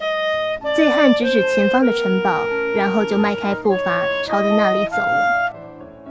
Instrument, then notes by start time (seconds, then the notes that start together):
clarinet
0.00 D#5
0.63 D5
1.22 C5
1.81 A#4
3.68 C#5
4.28 D#5
4.90 F5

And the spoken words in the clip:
醉汉指指前方的城堡。然后就迈开步伐，朝着那里走了。